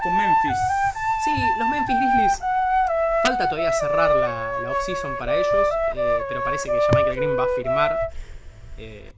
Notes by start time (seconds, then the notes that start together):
0.00 A5
0.48 F#5
0.68 G5
0.94 A5
1.87 G5
2.40 F#5
2.87 E5
3.29 F#5
3.56 E5
3.80 D5
4.26 C#5
5.25 D5
5.70 E5
5.96 D5
6.18 C#5
6.66 D5
7.16 B4
7.63 E5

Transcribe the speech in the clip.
con Memphis. Sí, los Memphis Grizzlies. Falta todavía cerrar la, la off-season para ellos, eh, pero parece que ya Michael Green va a firmar. Eh,